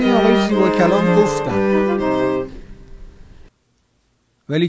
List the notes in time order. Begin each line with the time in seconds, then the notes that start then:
0.00 G3 G4 A#4 D#5
0.49 G#3 D#4 G#4 C5
0.75 G3
0.96 F3 D4
1.21 D3
1.48 G3 G4 B4
1.70 D#4
1.86 F4
1.97 C3 D#4 C5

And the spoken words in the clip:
این آقای زیبا کلام گفتم. ولی